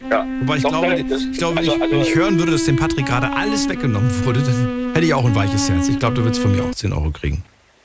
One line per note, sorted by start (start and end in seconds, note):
0.01 1.50 C4
1.50 2.98 E4
2.98 3.73 C#4
3.74 5.24 B3
5.25 6.00 C#4
6.01 6.73 B3